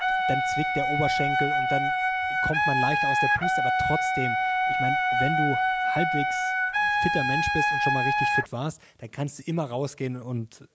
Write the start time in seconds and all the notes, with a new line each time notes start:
0.00 F#5
2.52 G#5
3.40 F#5
6.73 G#5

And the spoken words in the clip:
dann zwickt der Oberschenkel und dann kommt man leicht aus der Puste, aber trotzdem, ich meine, wenn du halbwegs fitter Mensch bist und schon mal richtig fit warst, dann kannst du immer rausgehen und